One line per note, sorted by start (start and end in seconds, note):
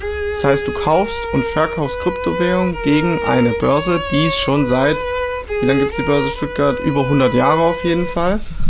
0.00 0.90 G#4
0.90 1.81 A#4
1.81 2.72 B4
2.72 3.60 A#4
3.60 4.51 C#5
4.53 5.44 B4
5.48 5.91 G#4
5.91 6.34 A#4
6.34 8.16 B4